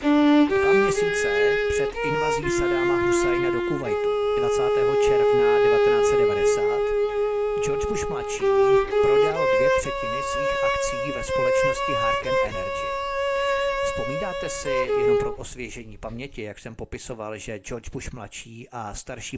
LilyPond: \new Staff \with { instrumentName = "violin" } { \time 4/4 \tempo 4 = 125 d'4 g'4 gis'2 | ais'4 f'2. | gis'1~ | gis'1~ |
gis'4. g'4 gis'4 c''8~ | c''8 cis''2. c''8~ | c''8 cis''4 c''8 cis''2~ | cis''2~ cis''8 c''8 gis'4 | }